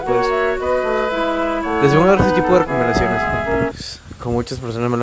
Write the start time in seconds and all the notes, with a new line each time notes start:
0.00 A#3 F#4 F#5
0.06 C#5
0.29 E5
0.59 B3 B4 D#5
0.82 A3
1.09 G#3 E4 E5
1.61 A3 C#5 F#5
1.90 F#3
2.12 B3 D#4 B4
2.43 A4
2.65 E3 B3 G#4 E5
2.93 F#3
3.20 G#3
3.44 A#3 C#4